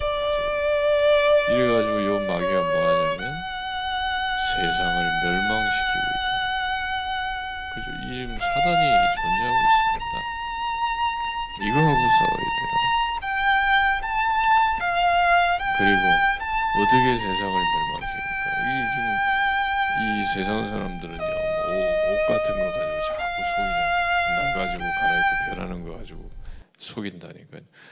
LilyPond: \new Staff \with { instrumentName = "violin" } { \time 4/4 \tempo 4 = 75 d''2. cis''4 | fis''1~ | fis''2~ fis''8 f''4 a''8~ | a''8 ais''2 a''4 ais''8~ |
ais''8 g''4 a''4 f''4 g''8~ | g''8 a''4 ais''4 g''4.~ | g''2~ g''8 dis''4.~ | dis''4 f''2 g''4 | }